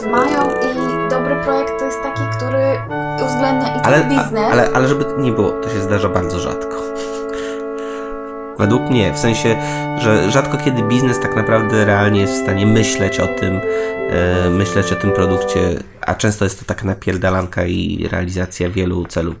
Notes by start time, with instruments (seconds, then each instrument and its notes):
0.00 tuba G#3, trombone B3, horn B4, trumpet E5
0.38 tuba F#3, horn A4, trumpet D5
0.73 tuba E3, trombone E4, horn G#4, trumpet C#5
1.10 trumpet D5
1.44 tuba A3, horn A4, trumpet C#5
2.14 tuba A2
2.86 tuba D3, trombone D4, trumpet F#5
4.30 tuba A3, trombone C#4, trumpet E5
8.59 tuba D3, trombone D4, trumpet F#5
10.74 tuba B3, horn G4, trumpet D5
12.15 tuba C4, trombone C4, trumpet E5
13.24 tuba B3
13.59 tuba A3, horn A4
13.96 tuba G3
14.31 tuba F3, trumpet D5
15.01 tuba G3, trombone B3, horn G4